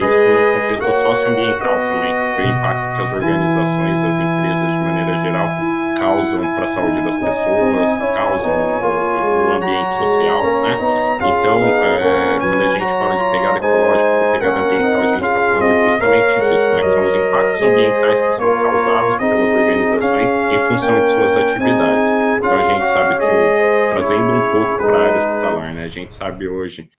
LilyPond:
<<
  \new Staff \with { instrumentName = "trumpet" } { \time 4/4 \tempo 4 = 75 dis''4 fis''4 dis''2 | gis''2.~ gis''8 fis''8 | gis''1 | ais''2 f''4 fis''8 gis''8 |
ais''4 gis''4 fis''4 f''8 dis''8 | f''8 fis''8 dis''2 cis''4 | dis''4 f''4 g''4 gis''4 | f''4 dis''4 cis''4 b'4 | }
  \new Staff \with { instrumentName = "horn" } { \time 4/4 b'4 cis''4 b'2~ | b'1~ | b'4 dis''4 cis''2~ | cis''2 gis'4 ais'8 b'8 |
cis''4 c''4 ais'4 gis'4 | cis''2 c''4 ais'4 | gis'2 ais'4 gis'4~ | gis'8 cis''4 c''8 gis'2 | }
  \new Staff \with { instrumentName = "trombone" } { \time 4/4 gis'4 fis'2. | e'1~ | e'4 dis'4 e'8 dis'8 f'4 | fis'4 cis'8 dis'8 f'8 dis'8 cis'4 |
fis'8 f'8 dis'4 cis'8 dis'8 f'4 | ais'2 gis'4 f'4 | dis'4 cis'2 dis'4 | f'8 fis'8 gis'4 e'4 dis'4 | }
  \new Staff \with { instrumentName = "tuba" } { \time 4/4 gis4 ais4 b4 b,4 | e2. e'4~ | e'8 dis'8 cis'8 c'8 cis'8 b8 ais8 gis8 | fis8 gis8 ais8 b8 cis'8 b8 ais8 fis8~ |
fis4 gis4 ais8 c'8 cis'8 c'8 | ais8 gis8 fis4 gis4 ais4 | c'4 cis'4 ais4 c'4 | cis'4 gis4 cis'4 gis4 | }
>>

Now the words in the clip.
isso no contexto socioambiental também, ver o impacto que as organizações, as empresas de maneira geral causam para a saúde das pessoas, causam no, no ambiente social, né? Então, é, quando a gente fala de pegada ecológica ou pegada ambiental, a gente está falando justamente disso, né? Que são os impactos ambientais que são causados pelas organizações em função de suas atividades. Então a gente sabe que o trazendo um pouco para a área hospitalar, né? A gente sabe hoje